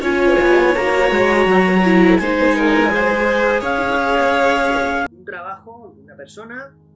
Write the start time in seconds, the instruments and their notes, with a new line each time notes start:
0.00 cello C#4, viola F4, violin C#5, clarinet G#5
0.41 cello B3
0.74 cello A#3, viola F#4, clarinet A#5
1.11 cello G#3
1.45 cello F#3
1.84 viola E4
2.17 cello G#3, viola D#4, violin C5, clarinet G#5
2.55 violin A#4
2.88 viola G#4
2.95 violin C5
3.60 cello C#4, violin C#5, clarinet F5